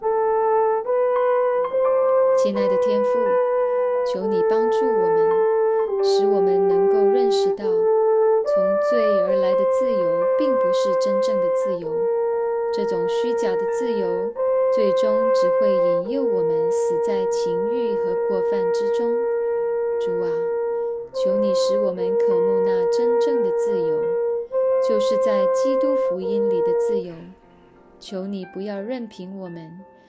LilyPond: \new Staff \with { instrumentName = "horn" } { \time 4/4 \tempo 4 = 71 a'4 b'4 c''4 b'4~ | b'4 a'2 g'4~ | g'4 a'4 d''4 c''4~ | c''2 ais'2~ |
ais'4 c''2 ais'4~ | ais'1~ | ais'4 c''4 ais'2~ | ais'4 c''2 ais'4 | }